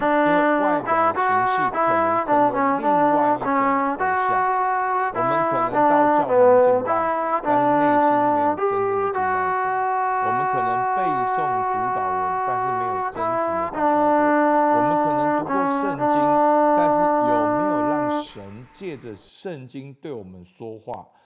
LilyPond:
\new Staff \with { instrumentName = "trombone" } { \time 4/4 \tempo 4 = 105 d'4. e'8 fis'4 e'4 | d'8 cis'8 d'4 cis'4 fis'4~ | fis'4 e'4 d'4 b4 | e'4 d'2 g'4 |
fis'1~ | fis'2. e'4 | d'2. cis'4 | d'1 | }